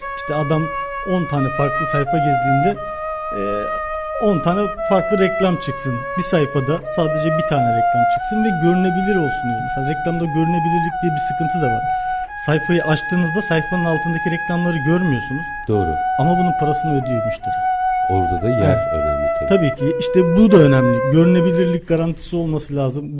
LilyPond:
\new Staff \with { instrumentName = "flute" } { \time 4/4 \tempo 4 = 88 cis''2 dis''4 f''4 | dis''2. e''4 | cis''2 dis''4 f''4 | fis''2. gis''4 |
fis''2 gis''2~ | gis''2. fis''4~ | fis''4 e''8 fis''4. e''4~ | e''4 b'4 c''4 b'4 | }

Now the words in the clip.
İşte adam 10 tane farklı sayfa gezdiğinde e, 10 tane farklı reklam çıksın. Bir sayfada sadece bir tane reklam çıksın ve görünebilir olsun diyoruz. Mesela reklamda görünebilirlik diye bir sıkıntı da var. Sayfayı açtığınızda sayfanın altındaki reklamları görmüyorsunuz. Doğru. Ama bunun parasını ödüyor müşteri. Orada da yer Evet. önemli tabii. Tabii ki işte bu da önemli. Görünebilirlik garantisi olması lazım.